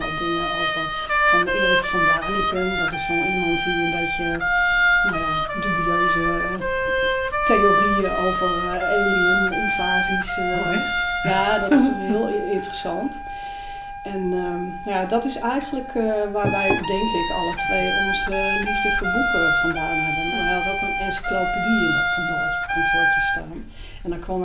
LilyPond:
\new Staff \with { instrumentName = "oboe" } { \time 4/4 \tempo 4 = 82 dis''4. d''8 c''8 d''8 dis''8 f''8 | g''2 f''4 dis''8 d''8~ | d''4 c''4 d''4 dis''4 | f''4 g''4 f''2 |
g''1~ | g''2~ g''8 gis''8 ais''4 | g''4 gis''8 g''8 f''4 g''4~ | g''4 f''2 g''4 | }